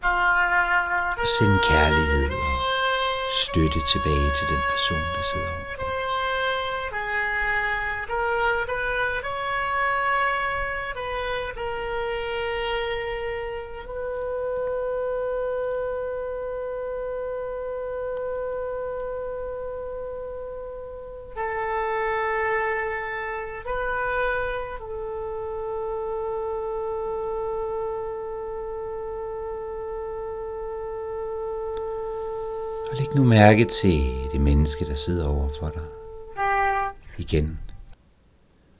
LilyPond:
\new Staff \with { instrumentName = "oboe" } { \time 4/4 \tempo 4 = 52 f'4 ais'4 c''4 cis''4~ | cis''4 c''4 gis'4 ais'8 b'8 | cis''4. b'8 ais'2 | b'1~ |
b'2~ b'8 a'4.~ | a'8 b'4 a'2~ a'8~ | a'1~ | a'2.~ a'8 g'8 | }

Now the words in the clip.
og sende kærlighed og støtte tilbage til den person, der sidder over dig. Og læg nu mærke til det menneske, der sidder over for dig. Igen.